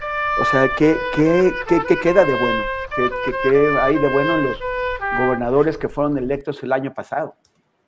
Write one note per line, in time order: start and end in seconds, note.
0.00 0.80 D5
0.80 1.22 B4
1.24 1.43 C5
1.43 1.64 B4
1.66 1.84 A4
1.84 2.04 B4
2.04 2.87 C5
2.90 3.10 D5
3.10 3.31 B4
3.31 3.52 C5
3.53 3.94 D5
3.94 4.56 C5
4.60 4.99 B4
4.99 5.41 G4